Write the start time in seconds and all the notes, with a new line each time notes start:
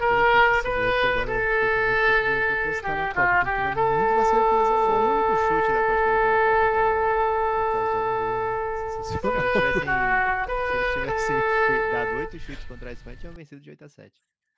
0.00 A#4
0.64 B4
1.27 A4
2.82 G4
3.14 F4
3.44 G4
3.75 A4
9.23 B4
9.85 F#4
10.47 B4
11.07 A4